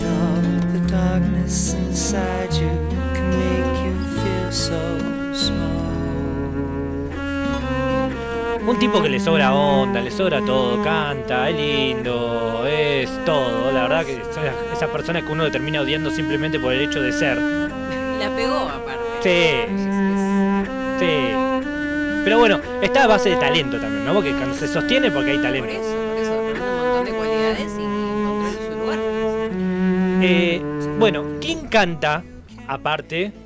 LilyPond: \new Staff \with { instrumentName = "cello" } { \time 4/4 \tempo 4 = 61 f2 ais4 c'4 | cis'2 cis4~ cis16 cis'8 c'16~ | c'16 ais8 gis8 g4 gis4 a8.~ | a16 ais4 c'4 ais4 dis'8.~ |
dis'4 d'4 c'4 ais4 | g4 c'4 d'4 b4 | cis'4 d'4 a4 b8 a8 | gis4 a4 fis4 d4 | }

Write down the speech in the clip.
Of it all. The darkness inside you can make you feel so small. Un tipo que le sobra onda, le sobra todo, canta, es lindo, es todo. La verdad que son esas- personas que uno termina odiando simplemente por el hecho de ser. Y la pegó aparte. Sí, Es, es- sí. Pero bueno, está a base de talento también, ¿no? Porque cuando se sostiene porque hay por talento. eso, por eso. Reúne un montón de cualidades y encontró su lugar. Eh, bueno, ¿quién canta, aparte,